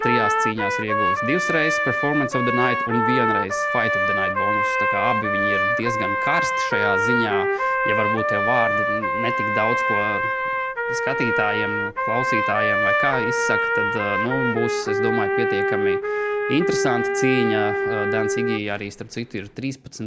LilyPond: \new Staff \with { instrumentName = "trumpet" } { \time 4/4 \tempo 4 = 103 a'4 b'8 cis''8 d''2 | cis''4 a'4 d''4. c''8~ | c''4 d''4 c''4. ais'8~ | ais'8 g'8 c''4 d''4. c''8~ |
c''2~ c''8 ais'4.~ | ais'8 c''4 d''4 ais'4. | c''8 ais'8 gis'8 g'2 gis'8~ | gis'8 g'2.~ g'8 | }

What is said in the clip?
trijās cīņās iegūmis divas reizes Performance of the Night un vienreiz Fight of the Night bonus. Tā kā abi viņi ir diezgan karsti šajā ziņā, ja varbūt tie vārdi netik daudz ko skatītājiem, klausītājiem vai kā izsaka, tad nu, būs, es domāju, pietiekami. Interesanta cīņa. Dans Igija arī, starp citu, ir 13.